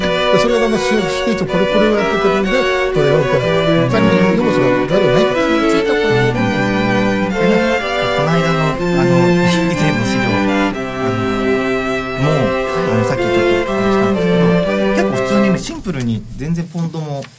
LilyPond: <<
  \new Staff \with { instrumentName = "violin" } { \time 4/4 \tempo 4 = 123 d''4 fis''2 d''4 | e''4 fis''4 d''8 cis''8 d''4 | cis''4 b'4 d''4 e''4 | fis''4 g''2 f''4~ |
f''4 e''4 a''2 | g''4. f''8 e''2~ | e''2. f''4 | e''4 d''2 e''4 | }
  \new Staff \with { instrumentName = "violin" } { \time 4/4 b'4 cis''8 b'8 cis''4 b'4 | ais'8 b'8 cis''4 b'2 | ais'4 fis'4 b'4. a'8~ | a'4 b'2 c''4 |
d''4 c''2.~ | c''4 b'4 g'2~ | g'4 c''2.~ | c''2 b'4 c''4 | }
  \new Staff \with { instrumentName = "viola" } { \time 4/4 fis'1 | g'4 fis'2 g'8 e'8 | cis'8 d'16 e'16 d'4 fis'4 e'4 | d'2. a'4 |
g'2 f'4. e'8 | d'8 c'8 d'4 c'2~ | c'4 g'2 f'4 | g'4 a'4 g'2 | }
  \new Staff \with { instrumentName = "cello" } { \time 4/4 b4 ais2 b8 d'8 | cis'8 b8 ais4 b4 e4 | fis4 b,4 b4 cis'4 | d'4 g2 a4 |
b4 c'4 f2 | g2 c2~ | c4 c'4 b4 a4 | g4 f4 g4 c4 | }
>>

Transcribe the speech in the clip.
でそれがだんだん集約していつもこれこれをやっててるんでドル円は動かなくなる、他に要素が材料がないから。気持ちいいとこにいるんですね。でなんかこの間のあの以前の資料あのもう、はい。あのさっきちょっとあれしたんですけど、はい。結構普通にねシンプルに全然ポンドも